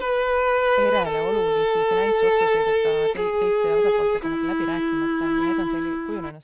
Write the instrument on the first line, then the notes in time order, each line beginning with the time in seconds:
violin
0.00 B4
1.04 A4
3.16 G#4
4.22 E4